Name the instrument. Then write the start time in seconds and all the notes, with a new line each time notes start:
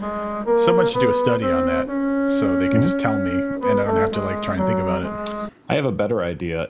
bassoon
0.00 G#3
0.45 A#3
0.92 B3
1.40 C4
1.86 C#4
3.60 B3
3.85 A3
4.11 G#3
4.56 F#3
5.02 G#3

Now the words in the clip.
someone should do a study on that so they can mm-hmm. just tell me and I don't have to like try and think about it. I have a better idea.